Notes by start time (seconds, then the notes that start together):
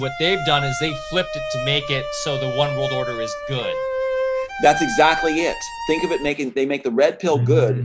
0.00 F5
0.88 D#5
1.80 D5
3.60 C5
4.48 G5
5.37 A#5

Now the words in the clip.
what they've done is they flipped it to make it so the one world order is good. That's exactly it. Think of it making they make the red pill good mm-hmm.